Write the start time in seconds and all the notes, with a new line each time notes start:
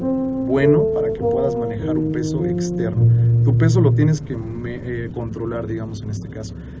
0.00 C4
0.59 A3
1.20 A#3
1.80 D#3
2.38 F3
2.95 A#2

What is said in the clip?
bueno para que puedas manejar un peso externo. Tu peso lo tienes que me- controlar, digamos, en este caso.